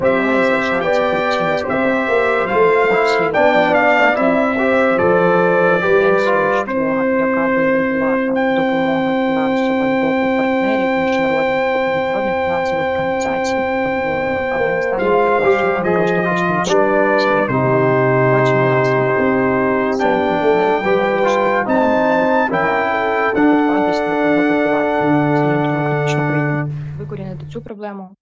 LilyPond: <<
  \new Staff \with { instrumentName = "trumpet" } { \time 4/4 \tempo 4 = 72 e''4 g''4 e''4 f''4 | g''8 f''8 e''4 d''2 | c''2 g''2~ | g''1~ |
g''2 f''4 dis''4 | d''4 c''2. | g''2 a''4 g''4 | fis''1 | }
  \new Staff \with { instrumentName = "horn" } { \time 4/4 c''4 d''4 c''2 | d''4. c''4. b'4 | c''1~ | c''1~ |
c''1 | b'4 g'2.~ | g'8 a'8 b'4 c''4 ais'8 a'8~ | a'1 | }
  \new Staff \with { instrumentName = "trombone" } { \time 4/4 g'2. f'8 e'8 | d'4 e'8 g'8 a'4 g'8 f'8 | e'1~ | e'1~ |
e'2 f'8 g'8 gis'8 f'8 | d'4 dis'2. | d'4 g'8 f'8 dis'4 e'4 | d'1 | }
  \new Staff \with { instrumentName = "tuba" } { \time 4/4 c'4 b4 c'8 ais8 a4 | b4 c'4 f4 g4 | c'1~ | c'1~ |
c'4. ais8 gis8 g8 f4 | g4 c2 c'4 | b8 a8 g4 c'4 cis'4 | d'2 d2 | }
>>